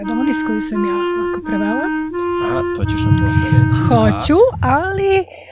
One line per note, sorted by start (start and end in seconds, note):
0.00 0.71 D#4
0.71 1.41 F4
1.41 2.10 D#4
2.10 2.80 F4
2.81 4.22 D#4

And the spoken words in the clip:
Adonis koju sam ja ovako prevela. Aha, to ćeš nam posle reći. Hoću, ali